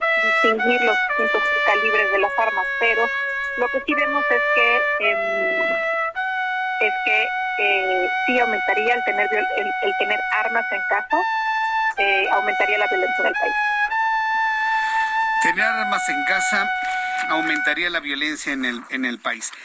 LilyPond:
\new Staff \with { instrumentName = "trumpet" } { \time 4/4 \tempo 4 = 108 e''4 fis''4 d''2 | cis''2. d''4~ | d''4 e''2 fis''4~ | fis''1~ |
fis''1 | a''4. g''8 fis''2 | gis''4 a''2. | fis''1 | }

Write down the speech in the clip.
distinguir los distintos calibres de las armas, pero lo que sí vemos es que eh, es que eh, sí aumentaría el tener el, el tener armas en casa, eh, aumentaría la violencia en el país. Tener armas en casa aumentaría la violencia en el en el país.